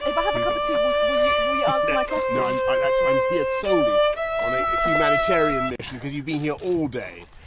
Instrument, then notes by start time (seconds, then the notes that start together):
violin
0.00 D5
2.08 C5
3.64 D5
4.16 E5